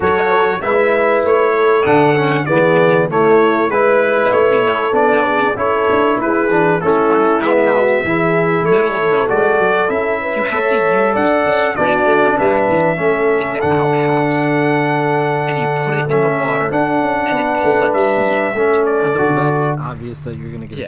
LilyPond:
<<
  \new Staff \with { instrumentName = "trumpet" } { \time 4/4 \tempo 4 = 97 cis''4 e''4 cis''4 fis''4 | d''4 cis''4 b'4 cis''4 | d''4 cis''4 b'4 a'4 | e''2 cis''4 d''4 |
e''2 fis''4 d''4 | e''2 fis''2~ | fis''2 e''4 fis''4~ | fis''4 e''4. d''4. | }
  \new Staff \with { instrumentName = "horn" } { \time 4/4 a'4 b'4. a'4. | gis'4 e'4 b'4. a'8~ | a'8 gis'8 a'4 gis'4 e'4~ | e'8 fis'8 gis'4 a'2~ |
a'8 b'8 cis''4 d''4 fis'4 | b'4 a'2.~ | a'1 | b'2 a'2 | }
  \new Staff \with { instrumentName = "trombone" } { \time 4/4 fis'4 e'2 d'8 cis'8 | b4 a4 e'2 | d'4 e'4. d'8 cis'4 | b4 e'2 fis'4 |
e'4 a'2 d'4~ | d'4 cis'4 d'2~ | d'2 cis'4 d'4~ | d'2 cis'4 fis'4 | }
  \new Staff \with { instrumentName = "tuba" } { \time 4/4 fis4 gis4 a4 d4 | e4 a4 gis4 a4 | b4 cis'8 d'8 e'8 e8 a4 | gis4 e4 a4 gis8 fis8 |
cis'4 a4 d'8 cis'8 b8 a8 | g8 e8 a4 d2~ | d2 a4 d'8 cis'8 | b8 a8 g4 a4 d4 | }
>>